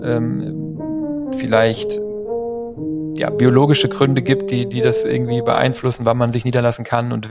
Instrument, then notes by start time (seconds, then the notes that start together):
tuba
0.00 D#3
0.79 D#4
1.01 D4
1.25 C4
1.51 A#3
1.76 G#3
2.25 A#3
2.76 D#3
3.27 G#3
3.74 G3
4.02 F3
4.23 G3
4.76 A3
5.27 A#3